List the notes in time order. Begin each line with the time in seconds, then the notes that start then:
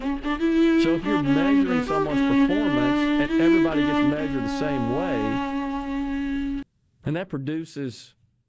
0.00 C#4
0.24 D4
0.39 E4
1.05 D4
1.24 C#4
1.66 B3
1.86 G4
2.10 C#4
2.48 D4
3.28 E4
3.73 D4
4.17 C#4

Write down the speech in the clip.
So if you're measuring someone's performance and everybody gets measured the same way, and that produces